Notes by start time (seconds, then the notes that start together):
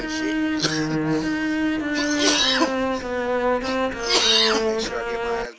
0.00 D#4
0.61 D#3
1.22 D#4
1.80 D4
2.40 C4
3.01 B3
3.61 C4
3.93 A#3
4.22 A3
4.87 A#3